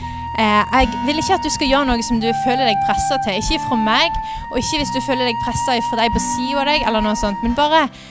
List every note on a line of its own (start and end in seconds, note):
0.00 2.18 A#5
2.19 3.28 G5
3.31 4.38 A5
4.38 7.65 A#5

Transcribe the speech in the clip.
Eh, jeg vil ikke at du skal gjøre noe som du føler deg pressa til. Ikke fra meg, og ikke hvis du føler deg pressa fra deg på sida av deg, eller noe sånt. Men bare